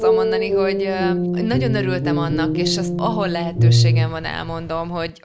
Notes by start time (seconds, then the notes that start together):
0.00 A3
0.48 G3
0.98 F3
1.52 C3
2.01 D3
2.29 D#3
2.54 F3
3.57 A#2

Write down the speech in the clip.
tudom mondani, hogy nagyon örültem annak, és azt ahol lehetőségem van elmondom, hogy,